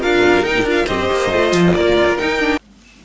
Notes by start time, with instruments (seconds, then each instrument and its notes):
0.00 cello D4, viola F4, violin A#4 F5
0.42 cello D#4, viola D#4, violin G5
0.63 cello D4, viola F4
0.70 violin F5
0.85 cello C4, viola G4, violin C5 D#5
1.11 cello A#3
1.33 cello A3, viola F4
1.52 cello F3
1.73 cello A#3, violin A#4 D5
1.97 cello F4
2.17 viola D#4, cello D#4, violin G5
2.39 viola D4